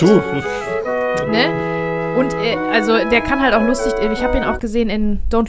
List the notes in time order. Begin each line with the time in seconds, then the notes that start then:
0.00 A3 C#4 C#5 F#5
0.20 F#3 A4
0.41 G#3 G#4 B4
0.60 A3 C#5 E5
0.81 B3 F#4 B4 D#5
1.23 E3 G#4 E5
2.50 D#4 F#4 F#5
2.91 E4 G#5
3.14 D#4
3.34 C#4 C#5
3.57 B3
3.77 A3 F#5
4.15 B3 D#4 B4
4.41 F#4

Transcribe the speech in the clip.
Du. Ne? Und äh, also der kann halt auch lustig, ich habe ihn auch gesehen in Don't